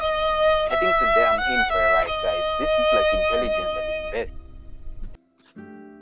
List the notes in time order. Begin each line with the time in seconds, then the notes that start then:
0.00 D#5
0.70 E5
1.38 F#5
1.70 E5
2.07 D#5